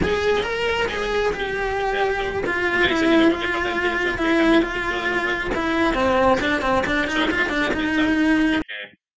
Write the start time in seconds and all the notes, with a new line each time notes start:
0.02 G#4
0.42 A#4
0.88 G#4
1.33 G4
2.46 F4
2.89 E4
3.31 F4
4.18 E4
4.62 F4
5.55 E4
5.94 C4
6.40 D4
6.61 C4
6.86 D4
7.07 D#4
7.30 F4
7.49 D4
7.73 D#4